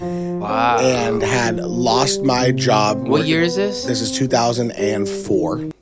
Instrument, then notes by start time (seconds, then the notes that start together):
tuba
0.00 F3
0.47 C4
0.69 A#3
0.95 G#3
1.17 G3
1.43 F3
1.88 G3
2.37 C3
2.86 C4
3.36 B3
3.82 C4
4.28 F#3
4.77 G3
5.25 D#3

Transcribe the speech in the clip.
Wow. and had lost my job. what year is this? This is 2004.